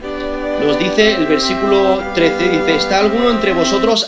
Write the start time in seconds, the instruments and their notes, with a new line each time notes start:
0.00 cello B3, viola D4, violin G4 D5
0.99 cello C4, viola C4, violin E5
1.97 viola G3, cello B3, violin F5
2.95 cello C4, viola C4, violin E5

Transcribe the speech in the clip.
Nos dice el versículo 13, dice, ¿está alguno entre vosotros